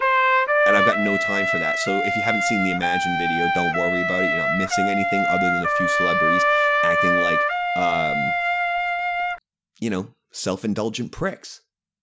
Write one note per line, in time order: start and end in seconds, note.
0.00 0.46 C5
0.47 0.92 D5
0.92 1.85 E5
1.85 2.79 F5
2.81 3.73 G5
3.73 4.67 E5
4.70 5.63 F5
5.63 7.49 D5
7.49 9.36 F5